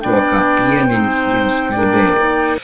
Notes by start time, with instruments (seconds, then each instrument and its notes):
0.00 bassoon B3, clarinet D4, oboe D5, flute G5
0.87 bassoon C4, clarinet D#4, oboe C5
1.71 bassoon A#3, clarinet D4, oboe D5
2.17 clarinet D#4